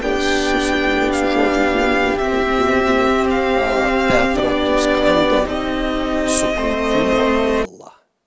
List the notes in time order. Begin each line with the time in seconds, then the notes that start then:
0.00 B3 D4 G4 G5
1.11 F5
2.17 C4 E5
3.30 F5
4.33 B3 D4 D5
5.44 C4 D#4 D#5
6.54 A3 C4 C5